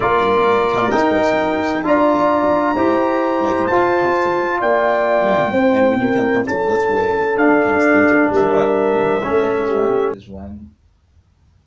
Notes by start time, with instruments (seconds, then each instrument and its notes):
0.00 tuba A#3, trombone F4, horn A#4, trumpet D5
0.91 trombone D#4, tuba D#4, trumpet G5
1.83 tuba D4, trombone F4, horn D5, trumpet A#5
2.74 tuba E4, trombone G4, horn C5
3.67 tuba F4, trombone F4, trumpet A5
4.60 tuba A#3, horn D5, trumpet G5
5.52 tuba C4, trombone E4, horn C5
6.01 horn A#4
6.46 tuba C#4, horn A4, trumpet A5
7.37 tuba D4, trombone D4, trumpet F5
8.29 tuba G3, horn A#4, trumpet E5
9.23 tuba A3, trombone C#4, horn A4
9.67 horn G4